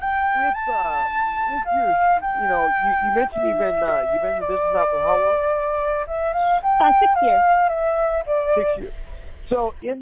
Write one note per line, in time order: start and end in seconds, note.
0.00 0.53 G5
0.53 1.63 A5
1.64 2.19 F5
2.20 3.30 G5
3.32 4.40 E5
4.40 6.05 D5
6.07 6.33 E5
6.33 6.60 F5
6.62 7.15 G5
7.15 7.69 F5
7.69 8.24 E5
8.26 8.81 D5